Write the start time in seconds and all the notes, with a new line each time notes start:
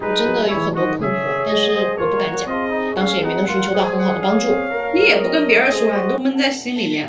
0.00 G#3 D#4 G#4 B4
0.26 F#3
0.47 E3 E4 C#5
0.74 D#3 F#4 C5 D#5
0.99 C#3 G#4 C#5 E5
1.48 G#3 D#5
1.74 C5
1.97 A#3 F4 A#4 C#5
2.24 F#4
2.45 C4 F4 G#4 D#5
2.70 D#4
2.95 C#4 F5
3.23 C4 D#4 F#5
3.47 A#3 F4 A#4
3.70 G#3 G#4 C5
3.83 G#5
3.98 F#5
4.18 C#4 C#5 F5
4.47 C4
4.70 A#3 A#4
4.98 G#3
5.19 F#3 D#5
5.70 G#3 G#4 C5
5.95 F#4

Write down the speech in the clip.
我真的有很多困惑，但是我不敢讲，当时也没能寻求到很好的帮助。你也不跟别人说呀，你都闷在心里面。